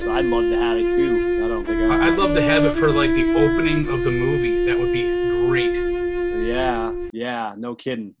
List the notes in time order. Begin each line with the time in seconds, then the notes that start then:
0.00 F4
1.66 E4
2.20 D4
2.74 E4
3.84 F4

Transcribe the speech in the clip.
I'd love to have it too. I don't think I. I- I'd love to have it for like the opening of the movie. That would be great. Yeah, yeah, no kidding.